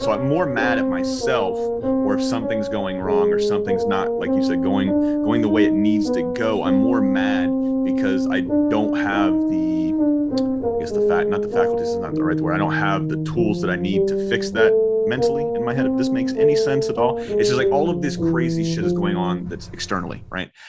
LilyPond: \new Staff \with { instrumentName = "tuba" } { \time 4/4 \tempo 4 = 99 cis'4 c'4 ais4 c'4 | cis'4 gis4 ais4 c'4 | d'4 dis'4 b4 c'4~ | c'2 d'4 dis'4~ |
dis'8 d'8 c'8 ais8 gis4 ais4 | dis2 f4 g4 | a4 ais4 c'4 a4 | ais8 gis8 g8 f8 e4 f4 | }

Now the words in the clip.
So I'm more mad at myself or if something's going wrong or something's not like you said going going the way it needs to go, I'm more mad because I don't have the I guess the fact not the faculties is not the right word. I don't have the tools that I need to fix that mentally in my head if this makes any sense at all. It's just like all of this crazy shit is going on that's externally right?